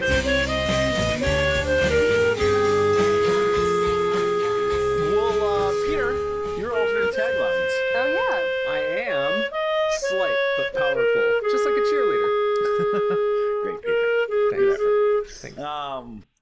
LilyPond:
\new Staff \with { instrumentName = "clarinet" } { \time 4/4 \tempo 4 = 126 c''8 cis''8 dis''4. cis''4 c''8 | ais'4 gis'2.~ | gis'1~ | gis'2 ais'4 c''4~ |
c''2. cis''4 | dis''4 cis''4. c''8 ais'4 | gis'1~ | gis'4 ais'4 gis'8 g'8 gis'4 | }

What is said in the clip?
Do you know? You know what you're missing. What you're missing. Well, uh, Peter, your alternate taglines. Oh yeah. I am slight but powerful, just like a cheerleader. Great, Peter. Thanks. Good effort. Thanks. Um.